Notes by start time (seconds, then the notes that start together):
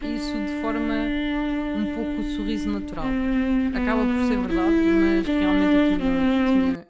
0.01 D4
3.00 C4
3.74 B3
4.49 E4
5.25 D4
5.99 C4